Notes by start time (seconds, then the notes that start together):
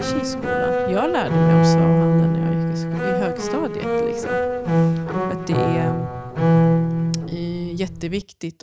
0.00 C4
0.43 B3
1.29 E3
2.97 B3
3.38 G#3
3.81 A#3
4.26 B3
4.66 E3
5.12 F#3
5.52 B2
6.37 E3